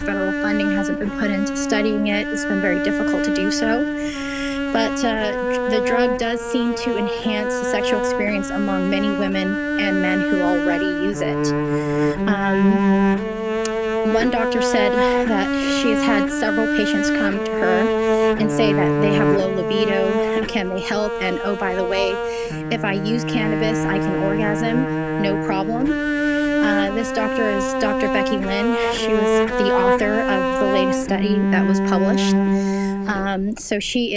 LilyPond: \new Staff \with { instrumentName = "cello" } { \time 4/4 \tempo 4 = 58 d'4 cis'4 d'2 | cis'4 b4 ais4 b4 | cis'4 d'4.~ d'16 d4 g16~ | g8. a4 b4 cis'4 d'16~ |
d'8. a4 d4 a4 ais16~ | ais4.~ ais16 dis2~ dis16~ | dis4 d'4 c'4. ais8 | a8 b8 c'4 g2 | }